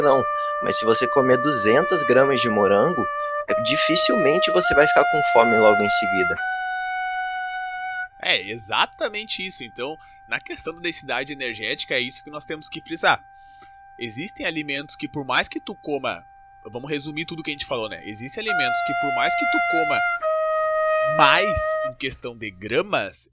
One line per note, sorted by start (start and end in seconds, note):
0.00 3.46 D5
3.48 4.63 D#5
4.63 6.36 F5
6.36 8.09 F#5
8.09 18.47 G5
18.47 20.20 F5
20.21 21.94 D#5